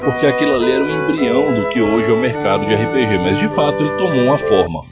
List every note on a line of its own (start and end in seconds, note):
0.00 0.57 B3
0.00 0.58 F#4
0.00 0.58 B4
0.00 0.60 D#5
0.57 1.16 A3
0.57 0.87 D#4
0.57 1.16 F#4
0.57 1.17 B4
0.87 1.16 C#4
1.16 1.75 G#3
1.16 1.45 B3
1.16 1.75 B4
1.16 2.33 E5
1.46 1.75 E4
1.75 2.31 A3
1.75 2.31 C#4
1.75 3.49 A4
2.31 2.60 D3
2.31 4.06 D4
2.31 3.50 F#5
2.62 2.90 E3
2.90 3.19 F#3
3.23 3.49 D3
3.49 4.36 G3
3.49 4.37 B4
3.49 4.67 D5
4.08 4.67 G4
4.38 4.67 A3
4.38 4.67 C5